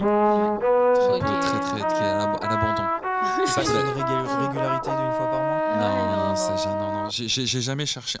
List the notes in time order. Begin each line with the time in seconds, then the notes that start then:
0.00 G#3
0.61 B3
1.20 C#4
1.80 D#4
2.42 E4
3.03 F#4
3.65 G#4
3.98 E4
4.25 C#4
4.56 D#4
4.66 E4
4.88 D#4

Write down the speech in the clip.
Ouais, mais très peu, très, très, très à l'ab- à l'abandon. Ça, c'est une régul- régularité de une fois par mois? Ouais, non, non, non, non. J'ai- jamais cherché.